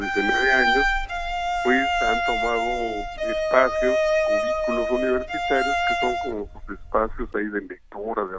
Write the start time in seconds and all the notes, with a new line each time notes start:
0.00 G5
1.09 F5
3.17 D#5
5.27 F5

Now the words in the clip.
19 años pues han tomado espacios, cubículos universitarios que son como sus espacios ahí de lectura, de